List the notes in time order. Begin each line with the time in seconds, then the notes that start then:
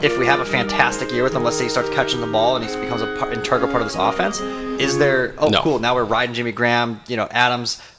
0.00 A#3 F4 A#4 D5
0.25 G#3
0.45 G3 D#4 D#5
0.66 D5
0.87 G#3 C5
1.09 G#4
1.31 D#3 A#4
1.77 G4
2.57 C4 G#4 F#5
3.48 C#4 F5
3.92 F#3 A#4 D#5
4.14 C4
4.25 A#3
4.34 G#3 C4 G#4
4.79 C#3 F4 C#5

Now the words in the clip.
if we have a fantastic year with him, let's say he starts catching the ball and he becomes an part, integral part of this offense, is there? Oh, No. cool! Now we're riding Jimmy Graham, you know, Adams,